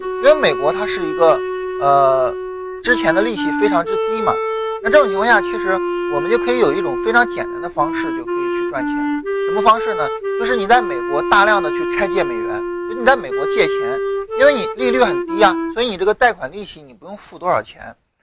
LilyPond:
\new Staff \with { instrumentName = "clarinet" } { \time 4/4 \tempo 4 = 122 fis'1~ | fis'4.~ fis'16 e'4 d'4 a'16~ | a'4.~ a'16 g'4 f'4~ f'16~ | f'2.~ f'8. e'16~ |
e'8. f'4 d'4 g'4 a'16~ | a'8. g'4 f'2~ f'16~ | f'2. g'4~ | g'4 a'4 g'8 f'8 e'4 | }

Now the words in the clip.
因为美国它是一个呃之前的利息非常之低嘛。那这种情况下，其实我们就可以有一种非常简单的方式就可以去赚钱。什么方式呢？就是你在美国大量的去拆借美元，就你在美国借钱。因为你利率很低啊，所以你这个贷款利息你不用付多少钱，